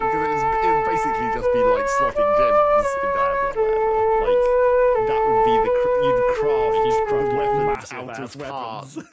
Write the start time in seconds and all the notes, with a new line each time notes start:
0.00 A4
1.41 B4
1.75 C#5
2.14 D5
2.82 C#5
3.55 A4
4.24 B4
4.94 A4
5.64 B4
6.35 A4
7.05 G#4